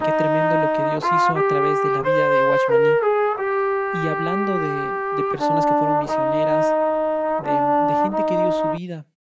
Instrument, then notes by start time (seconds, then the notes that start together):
trombone
0.00 D#4
1.02 F4
1.35 G4
2.04 C5
2.69 A#4
3.02 G#4
3.37 G4
5.38 D4
6.08 D#4
7.43 D4
8.10 D#4